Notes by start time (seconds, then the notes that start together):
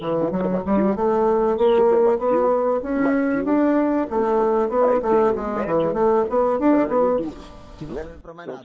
0.00 E3
0.31 F#3
0.65 G3
0.95 A3
1.57 A#3
2.18 B3
2.82 C#4
3.44 D4
4.10 A3
4.68 B3
5.02 A3
5.35 G#3
5.65 E3
5.93 A3
6.29 B3
6.59 D4
6.88 B3